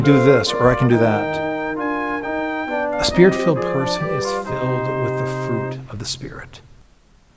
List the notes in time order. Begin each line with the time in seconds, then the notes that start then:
0.00 A3 C4 C5 F5
0.45 A#3 F4 A#4 D5
0.87 D#3 D#4 G5
1.34 D#4
1.75 D4 F4 G#5
2.22 D#4 G5
2.66 B3 D4 D5
2.91 F5
3.10 C4 D#4 D#5
3.30 G4 C5
3.55 F3 G#4 D5
3.79 D4
3.99 G3 G4 B4
4.23 F4
4.44 C3 D#4 G4 C5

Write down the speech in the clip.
do this, or I can do that. A spirit filled person is filled with the fruit of the Spirit.